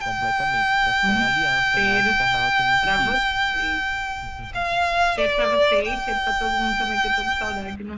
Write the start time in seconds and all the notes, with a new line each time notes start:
0.00 G5
4.54 F5
5.17 D5
5.84 G5